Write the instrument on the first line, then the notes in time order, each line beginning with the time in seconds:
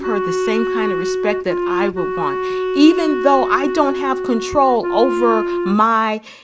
clarinet
0.00 F#4
1.44 F4
1.93 F#4
4.80 F4